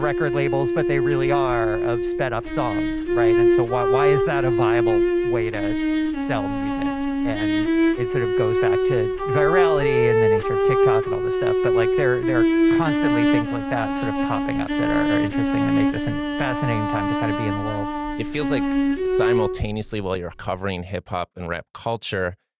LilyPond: \new Staff \with { instrumentName = "viola" } { \time 4/4 \tempo 4 = 98 f'1 | dis'4 f'4 g'4 f'4~ | f'4 dis'4 cis'2 | dis'8 e'8 fis'2 g'4 |
a'4 g'4 fis'2 | e'4 d'4 cis'2 | d'4 cis'4 d'2~ | d'2 cis'4 fis'4 | }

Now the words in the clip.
record labels, but they really are of sped up songs, right? And so why why is that a viable way to sell music? And it sort of goes back to virality and the nature of TikTok and all this stuff. But like there there are constantly things like that sort of popping up that are, are interesting that make this a fascinating time to kind of be in the world. It feels like simultaneously while you're covering hip hop and rap culture,